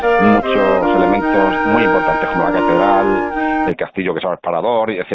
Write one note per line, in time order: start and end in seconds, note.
0.00 0.41 A#3
0.00 0.17 A#4
0.00 0.41 D5
0.00 0.42 F5
0.17 0.37 G#4
0.41 0.79 C4
0.41 0.80 G4
0.41 0.81 C5
0.41 0.81 D#5
0.79 1.19 D4
0.79 1.17 F4
0.79 3.71 A#4
0.79 1.22 F5
1.17 2.48 D#4
1.17 1.60 D#4
1.17 2.51 G5
1.63 2.00 D#3
2.00 2.40 D#4
2.42 3.33 D4
2.51 3.31 F4
2.51 2.92 A#5
2.92 3.30 G#5
3.30 3.71 D#4
3.30 3.70 G5